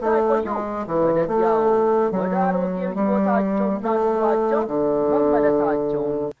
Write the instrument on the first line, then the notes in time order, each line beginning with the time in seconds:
bassoon
0.00 A3
0.44 G#3
0.86 E3
1.27 A3
2.11 F#3
2.95 G3
3.82 A3
4.67 D3